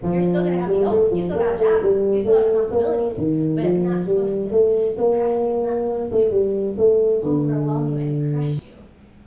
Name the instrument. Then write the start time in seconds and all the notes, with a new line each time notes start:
tuba
0.02 F3
0.66 G3
0.90 A3
1.10 F3
1.35 A#3
1.57 A3
1.82 G3
2.24 A3
2.70 A#3
3.17 D#3
3.61 F3
4.06 G3
4.51 A3
4.97 A#3
6.11 A3
6.31 G3
6.77 A3
7.22 D3